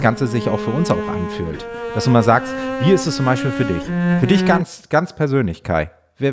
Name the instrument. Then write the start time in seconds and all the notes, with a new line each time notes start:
cello
0.00 G#3
1.56 A#3
2.30 C4
3.07 C#4
3.87 F3
4.23 F#3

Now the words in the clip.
Ganze sich auch für uns auch anfühlt. Dass du mal sagst, wie ist es zum Beispiel für dich? Für dich ganz, ganz persönlich, Kai.